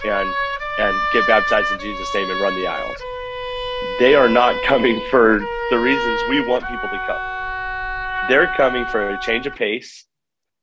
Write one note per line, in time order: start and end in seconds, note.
0.00 0.59 C#5
0.59 1.78 D5
1.78 2.98 C#5
2.99 5.39 B4
5.39 6.59 A#4
6.61 9.57 F#4